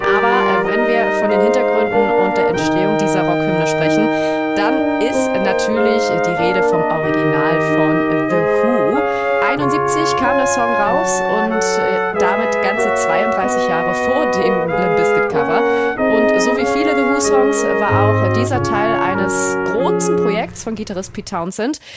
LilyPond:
<<
  \new Staff \with { instrumentName = "trumpet" } { \time 4/4 \tempo 4 = 94 d''4 dis''4 f''2 | g''1~ | g''4 f''4. dis''4.~ | dis''2 f''4 cis''4 |
gis''4 a''4 fis''4 e''4~ | e''4 dis''2 f''4 | fis''4 dis''4 f''4 dis''4~ | dis''4 cis''4 ais'4 gis'4 | }
  \new Staff \with { instrumentName = "horn" } { \time 4/4 ais'2 c''4 ais'4~ | ais'1 | c''2 ais'2~ | ais'4 c''4 cis''4 gis'4 |
cis''2. b'4 | cis''4 b'2. | ais'4 gis'2~ gis'8 ais'8 | gis'8 fis'8 f'4 fis'4 gis'4 | }
  \new Staff \with { instrumentName = "trombone" } { \time 4/4 g'8 f'8 dis'2 d'4 | dis'1~ | dis'2 d'4 g'4~ | g'4 gis'2 f'4~ |
f'4 fis'4 a'4 gis'4 | fis'2. gis'4 | cis'4 dis'4 cis'2 | c'4 cis'2. | }
  \new Staff \with { instrumentName = "tuba" } { \time 4/4 g2 gis4 ais4 | dis2 dis'4. d'8 | c'8 ais8 gis4 ais4 dis4 | dis'4 gis4 cis'4 cis4 |
cis'4 fis2 gis4 | ais4 b4. ais8 gis4 | ais4 c'4 cis'4 gis4 | gis,4 cis4 fis4 f4 | }
>>